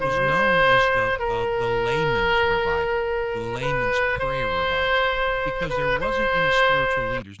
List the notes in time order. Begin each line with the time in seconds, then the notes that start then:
0.00 C5
1.19 A#4
3.61 B4
4.19 C5
5.69 B4
6.00 C5